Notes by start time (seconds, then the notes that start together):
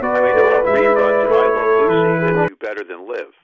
0.00 B3 F#4 B4 D5
0.33 A3
0.63 G#3 E4 E5
0.95 D5
1.26 A3 C#5
1.56 A4
1.87 E3 B4
2.19 G#4
2.35 D4